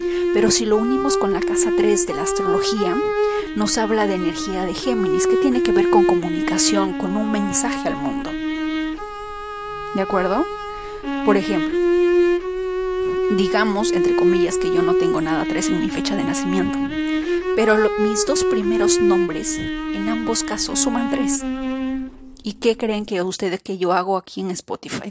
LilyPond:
\new Staff \with { instrumentName = "viola" } { \time 4/4 \tempo 4 = 87 f'4 g'4 f'4 g'4 | gis'4 dis'2 fis'4 | f'4 dis'4 cis'2 | dis'4 gis'2. |
cis'8 dis'8 f'4 fis'2 | f'4 fis'4 dis'4 cis'4~ | cis'8 dis'8 f'16 fis'16 gis'4 fis'8 f'4 | dis'2 cis'4 c'4 | }